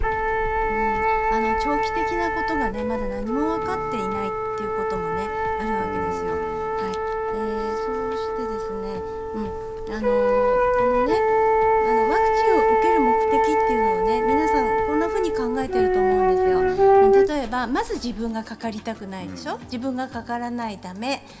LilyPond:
\new Staff \with { instrumentName = "flute" } { \time 4/4 \tempo 4 = 111 a'1~ | a'4 b'4 a'2~ | a'1~ | a'1~ |
a'2~ a'8 b'4.~ | b'8 a'2.~ a'8~ | a'1~ | a'4 fis'2 g'4 | }